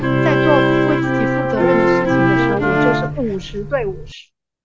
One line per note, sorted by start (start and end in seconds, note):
0.00 1.55 C3
0.00 1.01 G3
0.00 1.57 E4
0.00 1.02 C5
1.01 2.30 C4
1.01 1.53 G4
1.55 2.09 F3
1.55 2.05 F4
1.55 2.07 A4
2.05 2.58 C3
2.05 2.57 E4
2.05 2.60 G4
2.35 2.59 A#3
2.58 3.10 D3
2.58 3.11 A3
2.58 3.10 D4
2.58 3.12 F4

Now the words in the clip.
在做为自己负责任的事情的时候，我就是五十对五十？